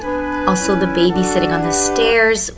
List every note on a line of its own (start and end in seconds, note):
0.00 0.56 B3
0.00 0.55 D4
0.00 1.08 B4
0.00 1.07 G#5
0.56 1.09 C#4
0.56 1.11 E4
1.08 2.13 D4
1.08 1.60 F#4
1.08 1.61 A4
1.08 2.13 F#5
1.60 2.13 G4
1.60 2.13 B4